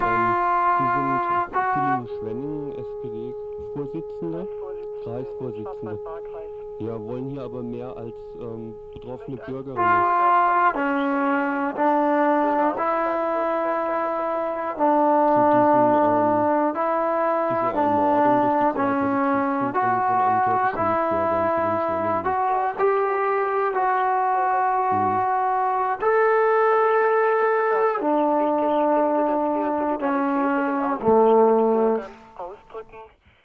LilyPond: \new Staff \with { instrumentName = "trombone" } { \time 4/4 \tempo 4 = 60 f'4. fis'8 gis'2~ | gis'1~ | gis'4.~ gis'16 f'4 cis'4 d'16~ | d'8. e'2 d'4~ d'16~ |
d'8. e'4 d'4 cis'4 fis'16~ | fis'8. e'4. fis'8 g'4 fis'16~ | fis'2 a'2 | d'2 cis'4 a4 | }